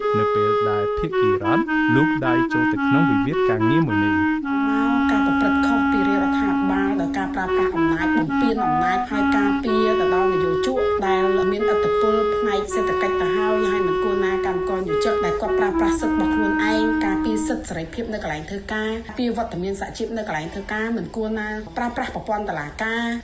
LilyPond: \new Staff \with { instrumentName = "clarinet" } { \time 4/4 \tempo 4 = 109 gis'2 fis'8 e'8 dis'4 | e'8 dis'8 cis'4 fis'8 e'8 dis'4 | cis'1~ | cis'4. fis'8 e'8 dis'8 cis'8 b8~ |
b8 cis'4 fis'2 gis'8 | fis'4 gis'2 fis'4~ | fis'2. gis'4 | fis'8 e'8 dis'2. | }